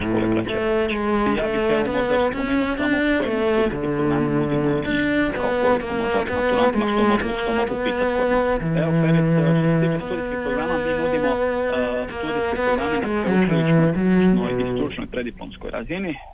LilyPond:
\new Staff \with { instrumentName = "cello" } { \time 4/4 \tempo 4 = 129 a,4 a4 gis4 a4 | b4 cis'4 d'4 a4 | d2~ d8 d'4 b8~ | b8 ais4 b4 gis4 ais8~ |
ais8 b2 e4.~ | e4. b2~ b8~ | b2 ais4 b8 ais8 | gis8 fis8 e4 fis4 b,4 | }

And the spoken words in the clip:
škole Braće Radića. Ja bih evo možda spomenuo samo koje mi studijske programe nudimo i kao poruku možda maturantima što mogu, što mogu upisati kod nas. Evo Ferit, e, što se tiče studijskih programa, mi nudimo uh, studijske programe na sveučilišnoj i stručnoj prediplomskoj razini.